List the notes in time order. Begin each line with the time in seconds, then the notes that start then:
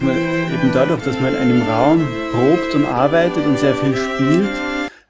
0.00 E3 E4 C5 G5
0.48 D4 B4
0.99 A3 C4 A4 F5
1.49 D4
1.96 E4 C5 E5
2.94 B3 D4 G4 D5
3.91 C4 E5
4.41 D4 F5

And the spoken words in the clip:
man eben dadurch, dass man in einem Raum probt und arbeitet und sehr viel spielt,